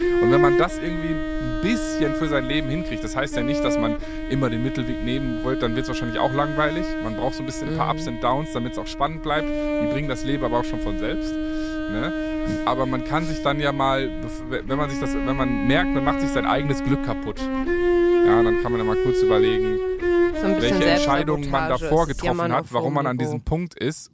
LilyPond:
\new Staff \with { instrumentName = "viola" } { \time 4/4 \tempo 4 = 90 f'4 dis'2.~ | dis'4 d'4 dis'2~ | dis'1~ | dis'2 d'4 dis'4~ |
dis'1~ | dis'2 cis'2~ | cis'2 c'8 f'4. | fis'2 f'8 dis'8 d'4 | }